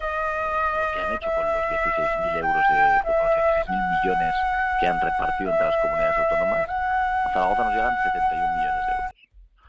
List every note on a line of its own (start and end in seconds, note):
0.00 1.21 D#5
1.21 2.42 E5
2.42 3.02 G5
3.03 3.64 E5
3.66 5.45 F#5
5.45 6.66 E5
6.67 9.09 F#5